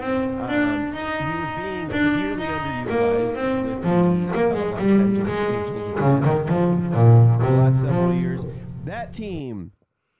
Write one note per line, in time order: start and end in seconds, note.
0.00 0.48 C4
0.48 0.93 D4
0.93 1.89 D#4
1.92 2.38 D4
2.38 2.86 D#4
2.89 3.35 A#3
3.35 3.83 C4
3.83 4.31 F3
4.34 4.53 A#3
4.53 4.77 G#3
4.78 5.26 G3
5.26 5.98 G#3
5.99 6.23 C#3
6.24 6.48 D#3
6.48 6.94 F3
6.94 7.41 A#2
7.41 7.89 C3
7.89 8.37 F3